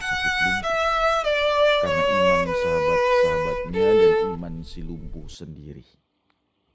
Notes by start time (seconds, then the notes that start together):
0.00 F#5
0.63 E5
1.23 D5
1.85 C#5
2.45 B4
3.73 A4